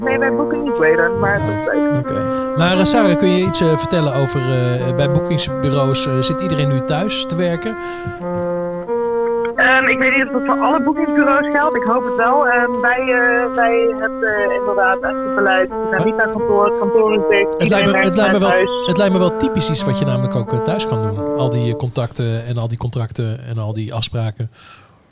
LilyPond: \new Staff \with { instrumentName = "bassoon" } { \time 4/4 \tempo 4 = 88 ais,4 ais4 dis'8 d'8 c'4 | d'4 e'4 f'4 f4 | c'2. f'4 | f4 ais4 c'4 cis'4 |
d'4 b2 c'4~ | c'4 b4 c'4 a4 | ais4 dis4 c'4 b4 | a4 g4 a4 d4 | }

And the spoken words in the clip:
Nee, wij boeken niet Whalen, maar Oh. dat is leuk. Oké. Maar eh, Sarah, kun je iets eh, vertellen over... eh, bij boekingsbureaus eh, zit iedereen nu thuis te werken? Ehm, ik weet niet of dat voor alle boekingsbureaus geldt. Ik hoop het wel. Ehm, wij, eh, wij hebben inderdaad echt het beleid. We gaan niet naar kantoor. Het kantoor is dicht. Het lijkt, me, het, lijkt me werkt wel, het lijkt me wel typisch iets wat je namelijk ook eh, thuis kan doen. Al die eh, contacten en al die contracten en al die afspraken.